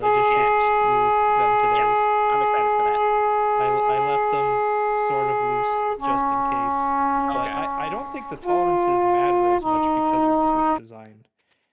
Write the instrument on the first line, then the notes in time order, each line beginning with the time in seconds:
saxophone
0.01 G#4
5.97 C#4
8.43 F4
9.59 D#4